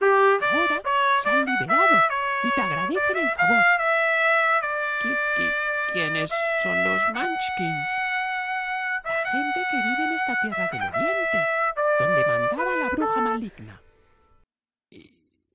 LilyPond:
\new Staff \with { instrumentName = "trumpet" } { \time 4/4 \tempo 4 = 143 g'4 d''4 cis''4 d''8 fis''8 | e''4 cis''2 d''8 e''8 | f''4 e''2 d''4~ | d''2. e''4~ |
e''4 fis''2.~ | fis''4. e''8 fis''2~ | fis''4 e''8 fis''16 g''16 e''2 | d''2 b'4 a'4 | }